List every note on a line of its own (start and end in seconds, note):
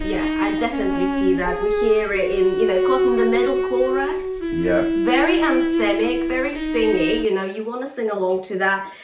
0.00 0.69 D#4
0.71 1.41 C#4
1.43 2.12 G#4
2.12 4.41 F#4
4.41 6.52 E4
6.54 7.25 D#4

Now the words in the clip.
Yeah, I definitely see that. We hear it in, you know, caught in the middle chorus. Yeah. Very anthemic, very singy. You know, you want to sing along to that.